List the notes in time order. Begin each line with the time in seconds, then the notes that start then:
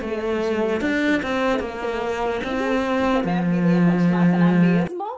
0.00 A3
0.81 D4
1.22 C4
1.59 A#3
2.44 C4
3.24 F3